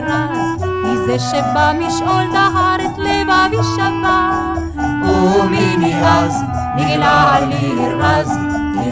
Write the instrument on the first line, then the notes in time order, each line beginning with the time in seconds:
clarinet
0.00 D#4
0.27 E4
0.58 F#4
1.17 B3
1.75 E4
2.96 D#4
3.54 E4
4.72 D4
5.32 E4
5.89 D4
6.30 C#4
6.45 B3
7.66 E4
8.24 D4